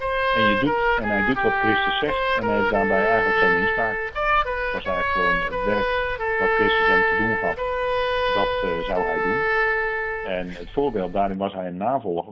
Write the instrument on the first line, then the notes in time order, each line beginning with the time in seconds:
oboe
0.00 C5
0.66 A#4
1.03 G#4
1.35 G4
2.07 C5
2.42 A#4
2.73 A4
4.14 D5
4.45 B4
4.84 C#5
5.51 B4
6.18 A4
7.57 B4
8.95 A4